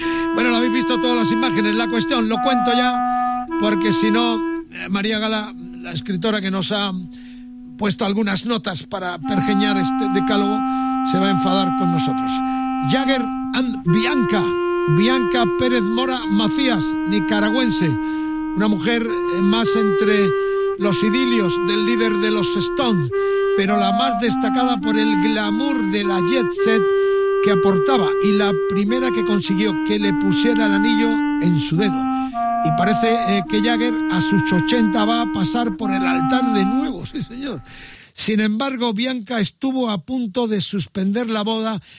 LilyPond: \new Staff \with { instrumentName = "clarinet" } { \time 4/4 \tempo 4 = 52 e'2 b4 e'4 | b1 | c'1 | f'2 dis'2~ |
dis'8 f'8 g'4 f'2 | g'8 ais8 c'8 d'8 dis'8 f'8 g'4~ | g'4 f'8 dis'8 d'4. c'8 | ais4 dis'2 c'4 | }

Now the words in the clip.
Bueno, lo habéis visto todas las imágenes. La cuestión, lo cuento ya, porque si no, María Gala, la escritora que nos ha puesto algunas notas para pergeñar este decálogo, se va a enfadar con nosotros. Jagger and Bianca, Bianca Pérez Mora Macías, nicaragüense, una mujer eh, más entre los idilios del líder de los Stones, pero la más destacada por el glamour de la jet set que aportaba y la primera que consiguió que le pusiera el anillo en su dedo. Y parece eh, que Jagger a sus 80 va a pasar por el altar de nuevo, sí señor. Sin embargo, Bianca estuvo a punto de suspender la boda